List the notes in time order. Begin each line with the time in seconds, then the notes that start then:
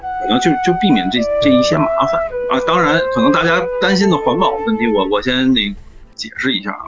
0.00 F#5
1.16 D5
1.72 E5
2.30 B4
2.87 C5
3.41 B4
3.99 A4